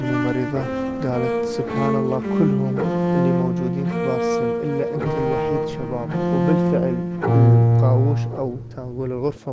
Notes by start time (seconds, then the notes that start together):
0.00 D4
0.60 C4
1.12 A#3
1.69 A3
2.22 G3
2.81 F3
3.90 A#3
5.04 D#3
6.12 F3
7.25 A#2